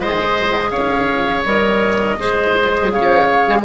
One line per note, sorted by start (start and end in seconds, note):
0.00 0.71 G#3
0.00 1.46 G#4
0.00 0.70 C5
0.00 0.70 D#5
0.70 1.43 C#4
0.70 2.15 C#5
0.70 1.42 F5
1.44 2.17 G3
1.44 2.18 A#4
1.44 2.90 D#5
2.18 2.90 G#3
2.18 3.59 G#4
2.18 2.92 C5
2.90 3.59 C#3
2.90 3.59 C#5
2.90 3.59 F5